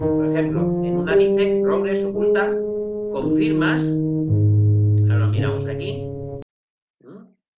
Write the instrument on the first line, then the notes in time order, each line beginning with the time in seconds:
tuba
0.00 D#3
0.54 F3
1.09 G3
2.13 G#3
3.21 D#3
4.28 G#2
5.37 C#3